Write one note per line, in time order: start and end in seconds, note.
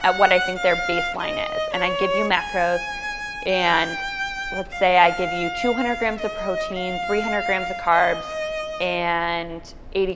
0.00 0.55 F#5
0.55 1.14 F5
1.19 1.72 D#5
1.72 2.30 C#5
2.33 3.48 G#5
3.48 4.65 G5
4.71 6.17 F5
6.17 6.75 D#5
6.75 7.90 F5
7.90 9.08 D#5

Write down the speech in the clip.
at what I think their baseline is, and I give you macros, and let's say I give you 200 grams of protein, 300 grams of carbs, and 80